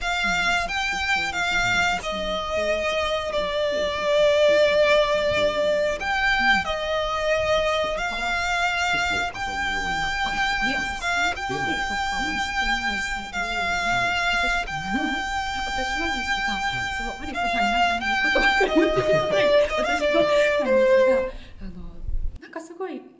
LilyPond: \new Staff \with { instrumentName = "violin" } { \time 4/4 \tempo 4 = 90 f''4 g''4 f''4 dis''4~ | dis''4 d''2.~ | d''4 g''4 dis''2 | f''2 g''2~ |
g''8 f''8 g''2. | f''2 g''2~ | g''2 f''4 g''4 | dis''4 d''8 dis''16 f''16 d''4 c''4 | }